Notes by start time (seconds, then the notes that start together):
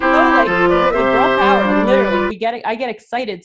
0.00 C4 E4 G4 C5
0.45 F3 F4 A4
0.69 B4 D5
0.91 C3 G4 C5 E5
1.37 G3 D5
1.62 D4
1.85 G4 B4
2.09 F4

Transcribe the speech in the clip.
oh like wi- like girl power literally we get it i get excited.